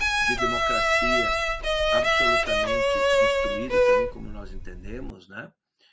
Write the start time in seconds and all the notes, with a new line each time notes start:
0.00 G#5
0.37 E5
1.63 D#5
2.04 E5
2.46 D#5
2.66 C#5
3.69 B4